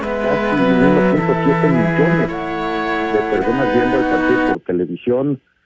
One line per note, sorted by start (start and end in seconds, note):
0.00 0.57 G#3
0.00 1.17 B3
0.00 1.13 B4
0.00 2.29 E5
0.58 1.15 F#3
1.17 2.29 E3
1.17 3.42 E4
1.17 1.73 A4
1.73 2.28 G#4
2.28 3.42 A3
2.28 3.41 C#5
2.28 4.55 F#5
3.42 4.55 B3
3.42 4.55 D#4
3.42 3.99 B4
4.00 4.55 F#4